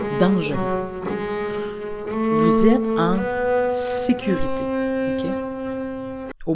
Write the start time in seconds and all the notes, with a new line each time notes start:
0.00 G#3
0.53 F#3
1.08 G#3
2.11 A3
3.16 B3
4.19 C4